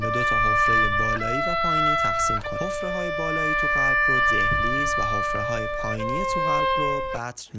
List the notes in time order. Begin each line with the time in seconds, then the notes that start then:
0.00 D5
1.19 E5
2.43 D5
5.97 C5